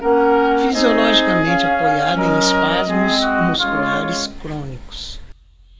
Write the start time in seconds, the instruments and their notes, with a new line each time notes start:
0.00 bassoon A#3, clarinet C#4, oboe A#4, flute F#5
0.72 bassoon C4, clarinet D#4, oboe G#4, flute D#5
1.43 clarinet C#4, bassoon C#4, flute F5
2.15 bassoon F#3, oboe A#4, flute D#5
2.86 bassoon G#3, clarinet C4, oboe G#4
3.21 oboe F#4
3.56 bassoon C#3, clarinet G#3, oboe F4, flute C#5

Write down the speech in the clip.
fisiologicamente apoiada em espasmos musculares crônicos.